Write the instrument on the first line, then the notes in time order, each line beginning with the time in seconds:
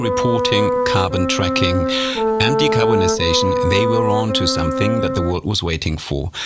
bassoon
0.00 B3
1.09 C4
2.14 A3
3.17 B3
4.26 C4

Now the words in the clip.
reporting, carbon tracking, and decarbonization, they were on to something that the world was waiting for.